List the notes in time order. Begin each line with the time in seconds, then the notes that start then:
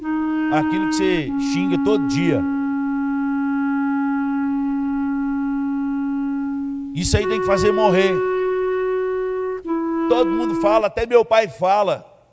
0.00 D#4
1.24 C#4
7.19 F#4
9.64 E4